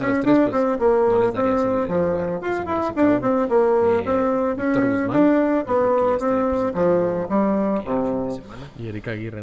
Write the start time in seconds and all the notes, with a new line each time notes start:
0.00 C#4
0.24 D4
0.51 C4
0.79 A#3
1.34 C4
1.88 F3
2.41 F4
2.66 E4
2.95 D4
3.21 C4
3.49 A#3
4.04 C4
4.56 C#4
5.11 D4
5.66 B3
6.19 C4
6.74 F3
7.29 G3
7.85 C3